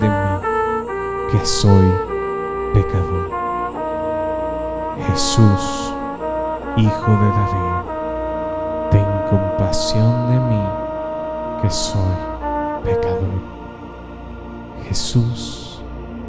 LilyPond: \new Staff \with { instrumentName = "trombone" } { \time 4/4 \tempo 4 = 145 d'4 a'4 g'2 | a'4 g'2. | f'4 dis'2. | cis'2. dis'4 |
cis'8 dis'8 f'2 dis'4~ | dis'1~ | dis'1~ | dis'2 d'4 ais4 | }